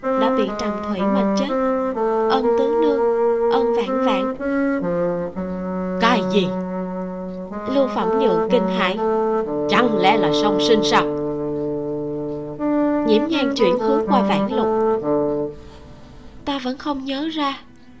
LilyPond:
\new Staff \with { instrumentName = "bassoon" } { \time 4/4 \tempo 4 = 124 c'4 gis4 g4 c'4 | a4 ais2. | c'4 cis'4 f4 fis4~ | fis2.~ fis8 gis8~ |
gis8 a4 fis4 a4 d8~ | d1~ | d2 d'4. cis'8 | b8 a8 g4 a4 d4 | }